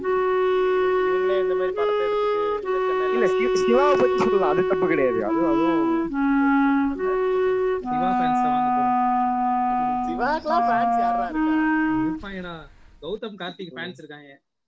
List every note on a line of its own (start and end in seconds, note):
0.00 1.73 F#4
1.73 2.60 G#4
2.62 5.23 F#4
5.24 6.09 E4
6.09 6.95 C#4
6.95 7.81 F#4
7.81 10.42 B3
10.46 11.29 A#3
11.29 12.16 D#4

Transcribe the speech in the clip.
இவ- இவங்க இவங்களே இந்த மாதிரி படத்தை எடுத்துட்டு வெக்கமே இல்ல. இல்ல சிவ- சிவாவை பத்தி சொல்லலாம். அது தப்பு கிடையாது. அது அதுவும் ஒண்ணும் பிரச்சனை இல்ல. சிவா ஃபேன்ஸ் வாங்க போற நீ சிவாக்கெல்லாம் ஃபேன்ஸ் யாரா இருக்கா? இருப்பாங்கடா. கௌதம் கார்த்திக் ஃபேன்ஸ் இருக்காங்க.